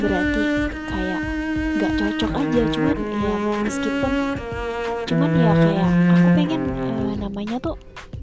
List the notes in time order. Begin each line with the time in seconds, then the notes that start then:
0.00 D4
0.72 D#4
2.29 D#3
2.96 G#3
3.67 C#4
4.37 A#3
5.10 E3
5.75 F3
6.46 C3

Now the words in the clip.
berarti kayak gak cocok aja. Cuman ya meskipun cuman ya kayak aku pengen uh, namanya tuh